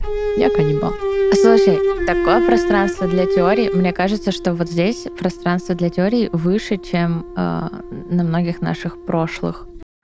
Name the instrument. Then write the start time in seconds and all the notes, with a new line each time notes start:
viola
0.03 G#4
0.99 G4
1.97 F4
2.96 G4
3.93 F4